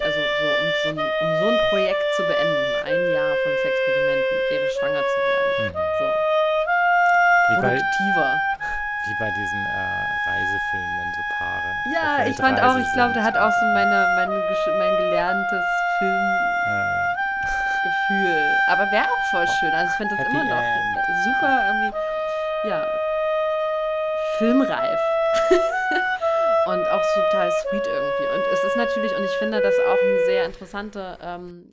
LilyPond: \new Staff \with { instrumentName = "clarinet" } { \time 4/4 \tempo 4 = 63 d''4 dis''4 d''4 c''4~ | c''4 cis''4 dis''4 f''4 | g''4 gis''2.~ | gis''4 g''4 f''4 dis''4 |
f''2 g''2~ | g''4 gis''4 g''4 dis''4~ | dis''2 e''4 fis''8 e''8 | dis''4 cis''2 b'4 | }